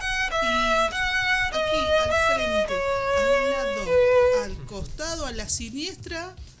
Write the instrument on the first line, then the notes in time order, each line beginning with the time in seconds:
violin
0.00 F#5
0.31 E5
0.92 F#5
1.51 D#5
2.10 E5
2.37 D#5
2.68 C#5
3.86 B4